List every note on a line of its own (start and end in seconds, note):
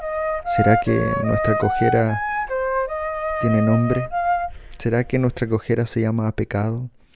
0.00 0.41 D#5
0.44 0.85 F5
0.85 1.23 C#5
1.23 1.61 D#5
1.61 2.02 F#5
2.07 2.48 G#5
2.49 2.87 C5
2.87 4.09 D#5
4.10 4.50 F5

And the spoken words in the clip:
¿Será que nuestra cojera tiene nombre? ¿Será que nuestra cojera se llama pecado?